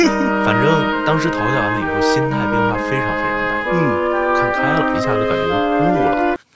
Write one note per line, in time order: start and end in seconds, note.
0.00 0.92 G3
0.00 3.64 D#4
0.00 1.36 A#4
0.00 0.91 D#5
0.91 1.83 G#3
0.91 1.82 C5
1.36 1.80 G#4
1.80 2.29 D#3
1.80 2.25 G4
1.80 2.72 A#4
2.29 2.73 G3
2.29 2.73 A#4
2.72 3.62 G#3
2.72 4.09 G#4
2.72 3.63 C5
3.62 4.53 B3
3.62 4.53 F4
3.62 4.55 D5
4.11 5.02 G4
4.53 5.45 C4
4.53 4.99 D#4
4.53 5.46 D#5
5.02 5.91 G#4
5.02 5.93 C5
5.48 6.36 D4
5.48 6.36 F5
5.91 6.14 G4
5.91 6.36 B4
6.15 6.36 F4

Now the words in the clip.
反正当时淘汰完了以后，心态变化非常非常大，嗯，看开了，一下子感觉悟了。